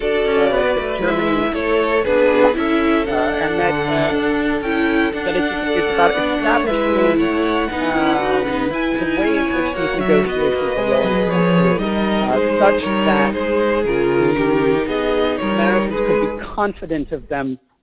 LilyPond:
<<
  \new Staff \with { instrumentName = "violin" } { \time 4/4 \tempo 4 = 117 d''2 e''4 cis''4 | b'4 e''4 fis''2~ | fis''4 g''4 fis''2~ | fis''4 e''4 fis''2~ |
fis''4 gis''2 fis''8 e''8 | dis''2 cis''4 dis''4 | c''4 cis''4 c''4 ais'4~ | ais'4 dis''4 cis''4 b'4 | }
  \new Staff \with { instrumentName = "violin" } { \time 4/4 a'4 b'2 a'4 | gis'4 a'2.~ | a'2. d''4~ | d''8 cis''8 b'4 cis''4 b'4~ |
b'2 cis''2 | b'2. ais'4 | gis'4 ais'4 gis'2 | g'4 gis'4 ais'4 gis'4 | }
  \new Staff \with { instrumentName = "viola" } { \time 4/4 fis'2 e'2 | d'4 e'4 d'2~ | d'4 e'4 d'4 a'4 | d'4 e'2 dis'8 e'8 |
fis'8 dis'8 e'2 fis'4~ | fis'4 gis'2 dis'4~ | dis'2. f'4 | dis'1 | }
  \new Staff \with { instrumentName = "cello" } { \time 4/4 d'8 cis'8 b8 a8 gis4 a4 | b4 cis'4 d'4 d4 | d'4 cis'4 d'4. cis'8 | b8 a8 gis4 a4 b8 cis'8 |
dis'8 b8 e'8 dis'8 cis'8 b8 ais8 fis8 | b8 ais8 gis8 fis8 f4 g4 | gis4 g4 gis4 cis4 | dis4 b4 g4 gis4 | }
>>